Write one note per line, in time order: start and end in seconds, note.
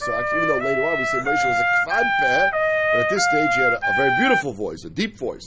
0.00 0.60 D5
0.60 1.23 E5
1.25 1.88 F5
1.89 2.52 G5
2.52 3.15 D#5
3.16 3.79 F5
3.81 4.43 G5